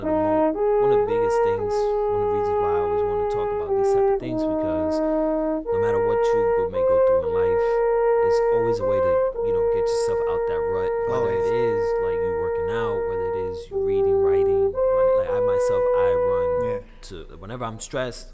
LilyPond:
\new Staff \with { instrumentName = "horn" } { \time 4/4 \tempo 4 = 114 dis'4 gis'4 ais'4 gis'4~ | gis'2. g'4 | dis'2~ dis'8. ais'4~ ais'16~ | ais'8. c''4 ais'2~ ais'16~ |
ais'8. c''4 ais'2~ ais'16~ | ais'1~ | ais'2 g'2 | c''4 b'2. | }